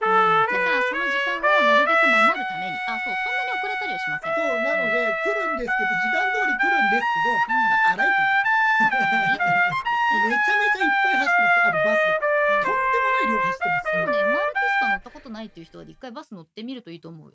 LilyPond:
\new Staff \with { instrumentName = "trumpet" } { \time 4/4 \tempo 4 = 128 a'4 b'4 cis''4 d''4 | e''4 fis''2.~ | fis''4 e''2. | fis''2 g''4 ais''4 |
a''4 g''4 a''4 g''4 | f''8. c'''16 ais''4 gis''4 g''4 | f''4 dis''4 d''4 c''4~ | c''4 f''8 dis''8 d''4 g''4 | }